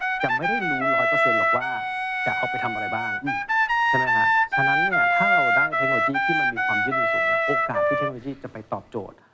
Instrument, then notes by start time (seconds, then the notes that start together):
trumpet
0.00 F#5
0.20 G5
0.29 A5
0.42 G5
0.61 F#5
0.80 E5
1.60 F#5
3.26 G5
3.48 A5
3.68 A#5
4.06 A5
4.51 G5
4.91 F5
5.71 E5
6.13 G5
6.55 F#5
6.90 E5
7.73 D5